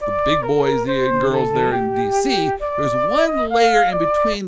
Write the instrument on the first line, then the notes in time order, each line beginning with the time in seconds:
flute
0.00 D5
0.42 A#4
0.86 C5
1.31 A4
1.71 G4
2.59 D5
3.25 D#5
3.49 F5
3.91 D5